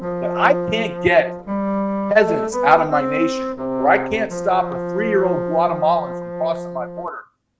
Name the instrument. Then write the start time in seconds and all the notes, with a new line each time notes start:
bassoon
0.00 F3
1.46 G3
2.15 A3
2.51 B3
2.89 C4
3.56 C3
4.29 F3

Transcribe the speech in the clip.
but I can't get peasants out of my nation, or I can't stop a three-year-old Guatemalan from crossing my border.